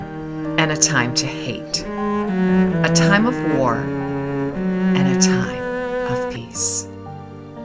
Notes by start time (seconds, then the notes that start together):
0.00 D#3
1.85 G#3
2.29 F#3
2.71 E3
3.19 D#3
3.63 C#3
4.55 F#3
5.44 B3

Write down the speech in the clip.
and a time to hate, a time of war and a time of peace.